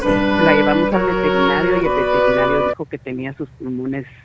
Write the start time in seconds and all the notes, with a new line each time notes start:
0.00 G3 D4 B4
0.90 F#3 F#4 A#4 C#5
1.82 B3 B4 D5